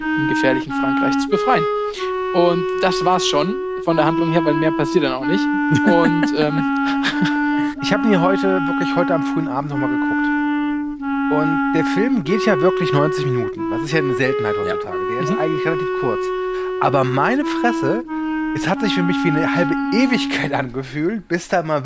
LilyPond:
\new Staff \with { instrumentName = "clarinet" } { \time 4/4 \tempo 4 = 93 dis'4 cis'4 gis'4 fis'4~ | fis'2 e'2 | d'2 cis'4 d'4 | cis'2. d'4~ |
d'4 cis'2 fis'4~ | fis'4 e'8 fis'8 gis'4 fis'4~ | fis'2. e'4 | dis'4 cis'2. | }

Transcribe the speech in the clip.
im gefährlichen Frankreich zu befreien. Und das war's schon von der Handlung her, weil mehr passiert dann auch nicht. Und ähm, Ich habe ihn hier heute, wirklich heute am frühen Abend nochmal geguckt. Und der Film geht ja wirklich 90 Minuten. Was ist ja eine Seltenheit heutzutage. Der ist eigentlich relativ kurz. Aber meine Fresse, es hat sich für mich wie eine halbe Ewigkeit angefühlt, bis da mal